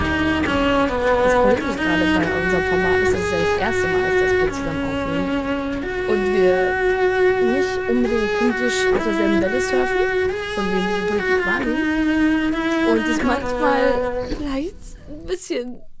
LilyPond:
\new Staff \with { instrumentName = "cello" } { \time 4/4 \tempo 4 = 134 dis'4 cis'4 b4. cis'8 | dis'4 fis'2 gis'4 | fis'2 cis'2~ | cis'4 fis'2.~ |
fis'2 gis'4 fis'4 | e'4 fis'2 gis'4~ | gis'4 fis'8 f'8 dis'2 | e'4 dis'8 cis'8 b2 | }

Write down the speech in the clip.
Das Problem ist gerade bei unserem Format, ist, dass es ja das erste Mal ist, dass wir zusammen aufnehmen. Und wir nicht unbedingt politisch auf derselben Welle surfen, von dem, wie wir Politik wahrnehmen. Und es manchmal vielleicht ein bisschen